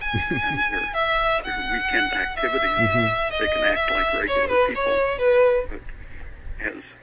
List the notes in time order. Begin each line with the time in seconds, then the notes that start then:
0.00 G#5
0.93 E5
1.44 F#5
2.36 E5
3.30 D#5
3.75 E5
4.27 C#5
4.47 B4
4.74 C#5
5.18 B4